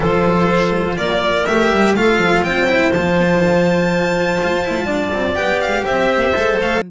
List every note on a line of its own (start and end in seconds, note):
0.00 0.97 F3
0.00 1.44 F4
0.00 0.96 A4
0.00 0.97 C5
0.96 1.47 A#3
0.96 1.94 A#4
0.96 1.45 D5
1.45 1.70 A3
1.45 1.97 G4
1.45 1.94 E5
1.70 1.95 G3
1.95 2.17 A3
1.95 2.67 F4
1.95 2.46 A4
1.95 2.43 F5
2.17 2.41 F3
2.42 2.91 C4
2.42 4.85 C5
2.42 2.92 G5
2.67 2.91 E4
2.92 4.39 F3
2.92 5.35 F4
2.92 5.35 A5
4.42 4.64 F4
4.64 4.86 E4
4.85 5.11 D4
4.85 5.82 D5
5.13 5.35 C4
5.35 5.84 B3
5.35 6.33 G4
5.35 5.59 G5
5.60 5.84 F5
5.84 6.35 C4
5.84 6.82 C5
5.84 6.58 E5
6.35 6.59 G#3
6.35 6.82 A4
6.59 6.82 A3
6.59 6.82 F5